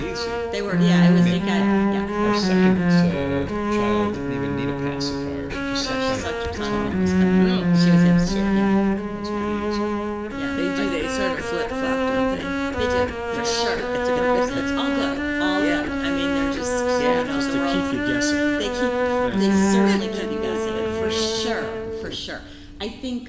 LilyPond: \new Staff \with { instrumentName = "cello" } { \time 4/4 \tempo 4 = 87 ais4 f4 g4 gis8 fis8 | f8 cis8 gis4 cis2 | cis'8 c'8 ais8 gis8 fis4 f4 | g4 gis2 cis'4 |
c'8 ais8 c'4 cis'8 b8 ais4 | b4 cis'4 d'4 cis'4 | b4 cis'4 d'4 b4 | g4 a2. | }